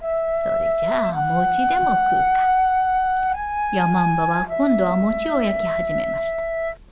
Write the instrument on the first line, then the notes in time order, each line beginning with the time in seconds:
flute
0.00 E5
1.11 F#5
3.33 G#5
4.48 E5